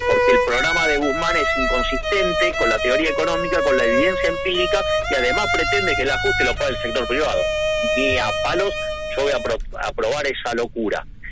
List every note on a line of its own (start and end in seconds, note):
0.00 0.49 B4
0.50 1.00 F#5
1.02 2.02 E5
2.02 2.52 D#5
2.53 2.77 E5
2.77 3.03 D#5
3.04 4.54 C#5
4.54 5.04 D#5
5.04 6.05 F5
6.05 6.56 F#5
6.56 9.56 D#5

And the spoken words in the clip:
Porque el programa de Guzmán es inconsistente con la teoría económica, con la evidencia empírica y además pretende que el ajuste lo pague el sector privado. Y a palos yo voy a apro- aprobar esa locura.